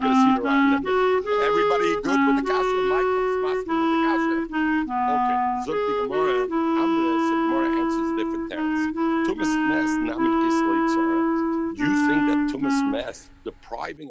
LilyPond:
\new Staff \with { instrumentName = "clarinet" } { \time 4/4 \tempo 4 = 148 c'4 cis'4 fis'4 gis'4~ | gis'4 cis'4 fis'2~ | fis'4 e'2 dis'4 | b2 gis'4 fis'4 |
e'1~ | e'4 dis'4 e'4 dis'4~ | dis'4 e'2.~ | e'4 d'2 cis'4 | }